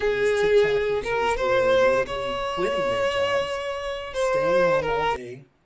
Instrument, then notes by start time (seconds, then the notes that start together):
violin
0.00 G#4
1.03 A#4
1.36 C5
2.06 C#5
4.13 C5
4.82 A#4